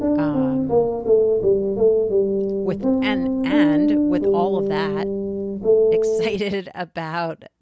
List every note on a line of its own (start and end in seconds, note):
0.00 0.33 D4
0.33 0.68 C4
0.69 1.04 A#3
1.05 1.41 A3
1.42 1.76 G3
1.76 2.10 A3
2.10 2.80 G3
2.82 3.49 C4
3.49 4.20 D4
4.20 5.61 G3
5.63 6.33 A3